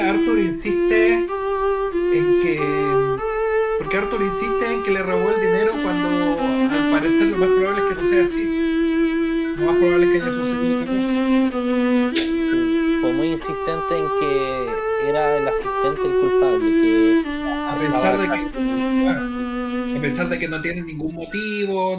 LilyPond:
\new Staff \with { instrumentName = "viola" } { \time 4/4 \tempo 4 = 94 e'4 f'4 g'4 f'4 | g'4 a'4 g'2 | a'4 d'4 c'8 d'8 e'8 fis'8 | g'8 f'8 e'2 f'4 |
b4 c'4 b4 e'4~ | e'4 g'2 a'4~ | a'8 g'8 fis'4 e'4 d'4~ | d'4 c'4 b2 | }